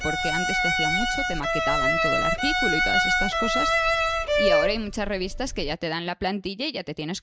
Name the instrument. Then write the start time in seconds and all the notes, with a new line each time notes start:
violin
0.00 F#5
1.43 E5
2.37 F#5
3.31 E5
4.27 D5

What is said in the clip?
porque antes te hacían mucho, te maquetaban todo el artículo y todas estas cosas, y ahora hay muchas revistas que ya te dan la plantilla y ya te tienes